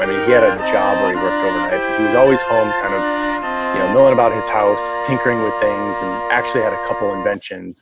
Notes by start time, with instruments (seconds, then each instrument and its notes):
0.00 cello D#4, trombone G4, clarinet A#4, trumpet G5
0.27 cello D4, trombone F4
0.57 cello C4, trombone D#4, clarinet D#5, trumpet A5
1.12 cello D4, trombone F4, clarinet D5, trumpet A#5
1.69 cello E4, trombone G4, clarinet C5, trumpet G5
2.25 cello F4, trombone F4, trumpet A5
2.82 cello D4, clarinet D5, trumpet A#5
3.41 cello C4, clarinet D#5, trumpet A5
3.97 cello A#3, clarinet D5, trumpet A#5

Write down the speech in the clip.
I mean, he had a job where he worked overnight, but he was always home, kind of, you know, milling about his house, tinkering with things, and actually had a couple inventions